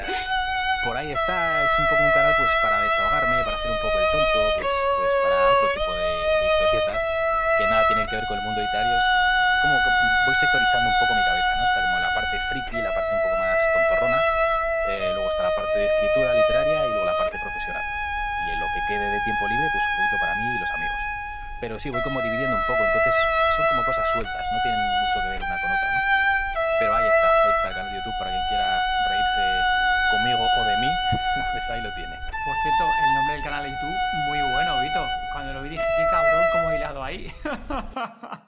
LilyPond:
\new Staff \with { instrumentName = "violin" } { \time 4/4 \tempo 4 = 52 fis''4 e''2 dis''4 | cis''4 dis''4 e''4 fis''4~ | fis''2. e''4~ | e''4 dis''2 gis''4~ |
gis''2. e''4~ | e''4 fis''4 g''4 e''4 | fis''1 | a''4 fis''2 e''4 | }